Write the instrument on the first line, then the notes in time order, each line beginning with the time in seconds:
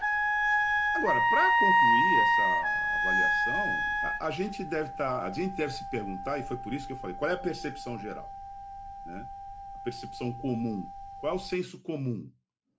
clarinet
0.00 G#5
1.05 A#5
2.62 G#5
4.20 G5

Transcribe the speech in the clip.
Agora, para concluir essa avaliação, a, a gente deve estar, tá, a gente deve se perguntar, e foi por isso que eu falei, qual é a percepção geral? Né? A percepção comum. Qual é o senso comum?